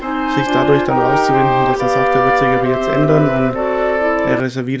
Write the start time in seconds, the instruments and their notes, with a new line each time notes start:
0.00 bassoon C4, clarinet D#4, oboe C5, flute G#5
0.44 bassoon D4, clarinet F4
0.87 bassoon D#4, clarinet G4, oboe A#4, flute G5
1.32 oboe C5
1.77 bassoon B3, oboe D5, flute F5
2.63 bassoon C4, oboe C5, flute E5
3.07 oboe B4
3.54 clarinet F#4, oboe A4, flute D5
3.98 clarinet E4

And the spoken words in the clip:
sich dadurch dann rauszuwinden, dass er sagt, er wird sich aber jetzt ändern und er reserviert